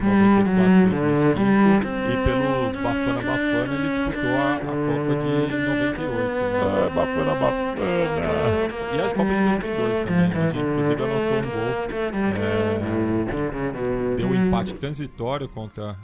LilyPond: \new Staff \with { instrumentName = "cello" } { \time 4/4 \tempo 4 = 131 g4 fis4 d4 g4 | c'2 cis'4 d'4 | cis'4 d'4 d2 | d'4 b2 c'4~ |
c'4 ais4 a4 ais4 | g4 a4 f8 e8 d4 | a4 ais4 a8 g8 a4 | a,4 d8 cis8 b,4 fis4 | }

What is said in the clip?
94 e 2005 e pelos Bafana Bafana ele disputou a, a Copa de 98, né? Ah, bafana, bafana. Bafana. E a Copa de 2002 também, onde inclusive anotou um gol é, que deu um empate transitório contra